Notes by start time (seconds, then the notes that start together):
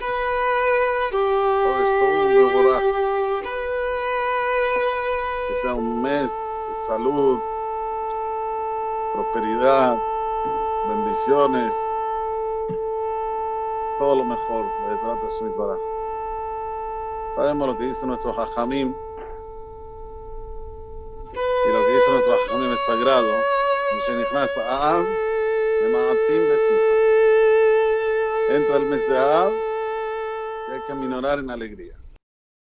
0.00 B4
1.11 G4
3.44 B4
5.75 A4
21.35 B4
22.47 C#5
24.82 A4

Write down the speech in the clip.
Boraj. Que sea un mes de salud, prosperidad, bendiciones, todo lo mejor. Sabemos lo que dice nuestro Jajamim y lo que dice nuestro Jajamim es sagrado. Entra el mes de Ab y hay que minorar en alegría.